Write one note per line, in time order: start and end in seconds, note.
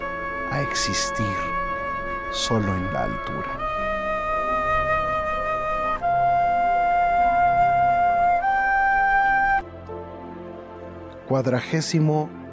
0.00 3.58 C#5
3.58 5.98 D#5
6.01 8.41 F5
8.41 9.61 G5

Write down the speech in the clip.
a existir solo en la altura. Cuadragésimo